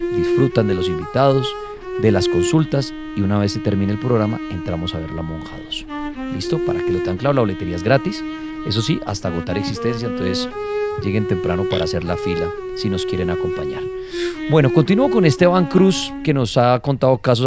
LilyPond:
\new Staff \with { instrumentName = "viola" } { \time 4/4 \tempo 4 = 117 f'4 fis'4 gis'4. fis'8 | f'4 dis'2.~ | dis'2.~ dis'8 d'8 | c'8 f'4. dis'2~ |
dis'2 b8 cis'8 ais8 b8~ | b8 gis'4 fis'2 gis'8~ | gis'8 fis'2. f'8 | dis'8 f'8 fis'4 cis'2 | }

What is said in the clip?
disfrutan de los invitados, de las consultas y una vez se termine el programa, entramos a ver La Monja 2. ¿Listo? Para que lo tengan claro, la boletería es gratis. Eso sí, hasta agotar existencia, entonces lleguen temprano para hacer la fila si nos quieren acompañar. Bueno, continúo con Esteban Cruz, que nos ha contado casos